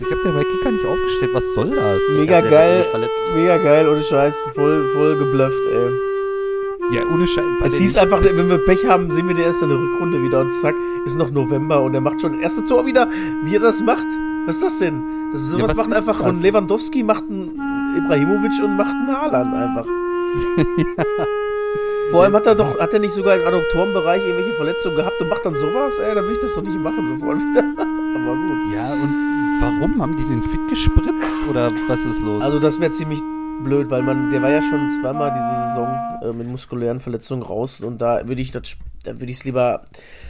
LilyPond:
\new Staff \with { instrumentName = "clarinet" } { \time 4/4 \tempo 4 = 53 fis'4. g'8 a'2 | g'2 f'4 g'4 | f'2 dis'2~ | dis'2.~ dis'8 cis'8~ |
cis'4 c'8 f'4 gis'4.~ | gis'8 ais'2 gis'4 dis'8 | d'8 dis'4 d'4 dis'4.~ | dis'2 d'4 ais4 | }